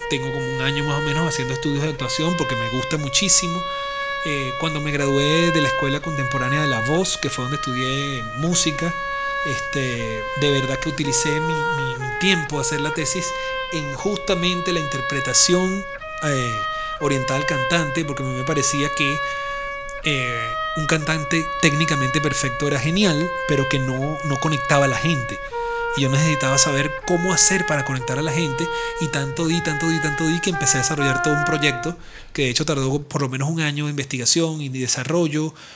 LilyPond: \new Staff \with { instrumentName = "oboe" } { \time 4/4 \tempo 4 = 60 ais'2 c''4 cis''4~ | cis''4 c''4 cis''4 dis''4~ | dis''8 cis''4. c''4 ais'4 | gis'8 ais'8 c''4 cis''2 |
dis''4 c''4 cis''2 | dis''4 cis''2 c''4 | cis''4. ais'8 c''4 gis'4 | ais'4. gis'4 g'8 f'4 | }